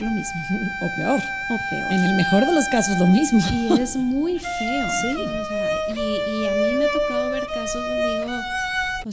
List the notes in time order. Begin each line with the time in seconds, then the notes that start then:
0.00 G5
4.42 F5
5.15 D#5
5.95 D5
7.48 D#5
8.27 F#5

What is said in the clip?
lo mismo. O peor. O peor. En el mejor de los casos, lo mismo. Y es muy feo. Sí. O sea, y, y, a mí me ha tocado ver casos donde digo, o